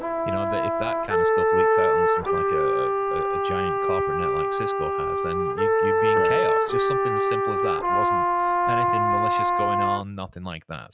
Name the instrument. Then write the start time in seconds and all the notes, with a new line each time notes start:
trombone
0.00 E4
1.09 A4
2.25 G4
5.57 A4
6.69 G4
7.81 F4